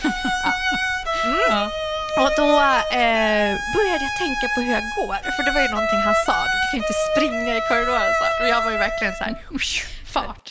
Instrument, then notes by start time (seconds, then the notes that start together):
violin
0.00 F#5
1.05 E5
1.57 D#5
3.14 G#5
5.22 F#5
5.75 E5
6.25 F#5
6.79 D#5
7.31 E5